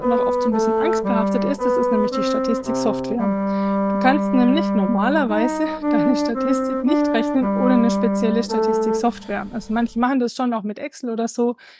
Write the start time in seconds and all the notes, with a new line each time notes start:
0.00 B3
0.50 A3
1.03 G3
1.57 B3
2.10 C4
2.63 C3
3.18 G3
5.27 D#4
5.80 D4
6.33 C4
6.84 D4
7.40 G3
8.48 A3